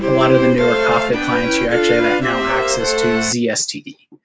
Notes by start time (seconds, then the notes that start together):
0.00 C3 E4 G4 C5
0.54 A3 A4 C5 F5
1.11 B3 D4 B4 G5
1.42 C#4 E4
1.68 D4 F4 A4 F5
1.98 B4
2.21 C4 G4 C5 E5
2.51 A#3
2.78 A3 A4 F#5